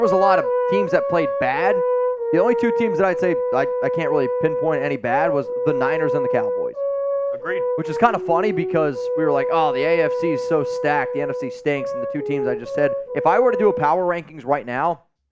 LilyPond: \new Staff \with { instrumentName = "horn" } { \time 4/4 \tempo 4 = 138 cis''4 b'4 cis''4. b'8~ | b'4 ais'2 b'4~ | b'2.~ b'8 cis''8~ | cis''8 b'2. cis''8~ |
cis''4 b'4 ais'8 fis'4.~ | fis'8 b'2.~ b'8~ | b'2. cis''4 | gis'4 cis''4 b'2 | }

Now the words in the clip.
was a lot of teams that played bad, The only two teams that I'd say I, I can't really pinpoint any bad was the Niners and the Cowboys, Agreed. which is kind of funny because we were like, oh, the AFC is so stacked, the NFC stinks, and the two teams I just said, if I were to do a power rankings right now,